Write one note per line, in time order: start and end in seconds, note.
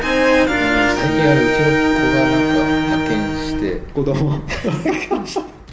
0.00 0.47 C4
0.00 0.48 D#4
0.00 0.48 C5
0.00 0.46 G#5
0.46 0.95 D4
0.46 0.97 F4
0.46 3.62 A#4
0.46 0.94 F5
0.95 1.92 D#4
0.95 3.66 D#4
0.95 3.62 G5
1.97 3.66 D#3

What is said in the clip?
は。あの最近あれうちの子がなんか派遣して。子供。